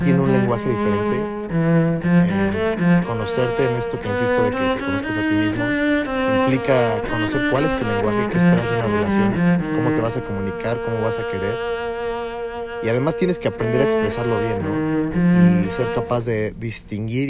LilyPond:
\new Staff \with { instrumentName = "cello" } { \time 4/4 \tempo 4 = 119 f8 g8 gis2 e4 | f8 g8 a8 f8 ais2 | b4 c'8 cis'8 dis'4 d'4 | c'4 ais4 dis'8 d'8 c'8 ais8 |
gis8 f8 ais8 gis8 g8 f8 dis4 | ais1~ | ais2. a4 | ais4 dis4 f4 ais4 | }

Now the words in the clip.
tiene un lenguaje diferente. Em, conocerte en esto que insisto de que te conozcas a ti mismo implica conocer cuál es tu lenguaje, qué esperas de una relación, cómo te vas a comunicar, cómo vas a querer. Y además tienes que aprender a expresarlo bien, ¿no? Y ser capaz de distinguir